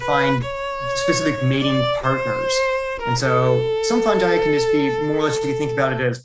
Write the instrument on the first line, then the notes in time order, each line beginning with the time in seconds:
violin
0.00 B4
0.42 C#5
1.60 D5
2.03 C5
2.98 A#4
3.23 A4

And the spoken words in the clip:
find specific mating partners. And so some fungi can just be more or less, you can think about it as